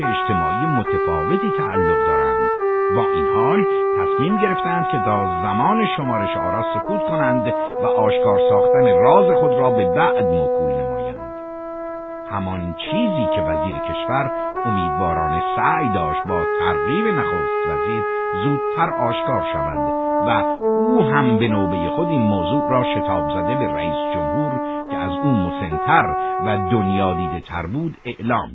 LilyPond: \new Staff \with { instrumentName = "trombone" } { \time 4/4 \tempo 4 = 70 fis'4 g'4 a'4 g'4~ | g'4 fis'2 e'4 | dis'4 b2.~ | b4 e'2 dis'4 |
e'4 fis'2 gis'4~ | gis'2 e'4 d'4 | a4 d'2.~ | d'4 cis'4 fis'2 | }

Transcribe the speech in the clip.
اجتماعی متفاوتی تعلق دارند. با این حال تصمیم گرفتند که تا زمان شمارش آرا سکوت کنند و آشکار ساختن راز خود را به بعد مکول نمایند. همان چیزی که وزیر کشور امیدوارانه سعی داشت با ترغیب نخست وزیر زودتر آشکار شود و او هم به نوبه خود این موضوع را شتاب زده به رئیس جمهور که از او مسنتر و دنیا دیده تر بود اعلام